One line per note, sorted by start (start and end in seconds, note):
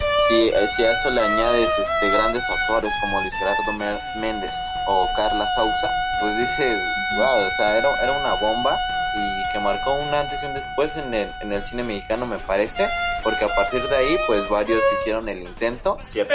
0.00 0.45 D5
0.51 1.19 F#5
1.19 1.42 E5
1.42 1.87 D#5
1.87 2.34 E5
2.34 2.82 F#5
2.84 3.31 G#5
3.31 3.79 A5
3.79 12.74 F#5
12.74 13.21 F5
13.22 13.45 F#5
13.47 13.70 F5
13.70 14.65 D#5
14.66 15.13 C#5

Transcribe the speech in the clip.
si, eh, si a eso le añades este grandes actores como Luis Gerardo Méndez o Carla Sousa, pues dices, wow, o sea, era, era una bomba y que marcó un antes y un después en el, en el cine mexicano me parece, porque a partir de ahí pues varios hicieron el intento ¿Cierto?